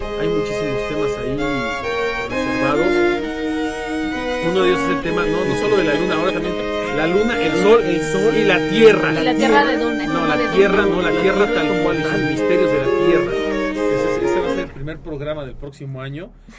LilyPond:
<<
  \new Staff \with { instrumentName = "violin" } { \time 4/4 \tempo 4 = 131 dis''2. f''4 | g''4 gis''4 f''4 fis''4~ | fis''2. gis''4~ | gis''2 dis''4 f''4~ |
f''4 g''2.~ | g''8 f''8 g''2. | f''2 g''4 c''4 | cis''4 dis''8 cis''8 c''4 ais'8 c''16 cis''16 | }
  \new Staff \with { instrumentName = "viola" } { \time 4/4 c''2. cis''4~ | cis''4 c''4 ais'2~ | ais'4 b'4 cis''4 b'4~ | b'2 c''2 |
ais'1~ | ais'2 d''4 g'4 | c''4 ais'2 gis'4~ | gis'4 ais'4 gis'2 | }
  \new Staff \with { instrumentName = "viola" } { \time 4/4 gis'1 | ais'4 dis'4 f'4 dis'4~ | dis'2 cis'4 dis'4~ | dis'1 |
d'4 dis'2.~ | dis'2 d'4 dis'4~ | dis'4 d'4 dis'2 | f'4 dis'2 f'8 cis'8 | }
  \new Staff \with { instrumentName = "tuba" } { \time 4/4 gis2. cis'4 | ais4 c'4 d'4 dis'4~ | dis'4 b4 ais4 gis4~ | gis1 |
ais4 dis2. | dis'4. d'8 c'8 b8 c'8 ais8 | gis4 ais4 dis4 gis4 | g8 f8 g4 gis8 ais8 cis'8 ais8 | }
>>